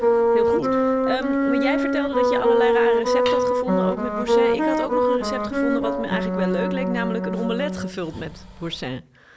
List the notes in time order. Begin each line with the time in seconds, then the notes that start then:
0.00 A#3
0.61 C4
1.19 C#4
2.12 B3
2.42 A#3
3.02 B3
3.66 F#3
3.95 G#3
4.26 A#3
4.57 D#4
4.87 B3
5.20 G#3
5.49 C#4
5.80 C#3
6.09 F#3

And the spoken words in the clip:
heel goed. Goed. Ehm, maar jij vertelde dat je allerlei rare recepten had gevonden, ook met boursin. Ik had ook nog een recept gevonden wat me eigenlijk wel leuk leek, namelijk een omelet gevuld met boursin.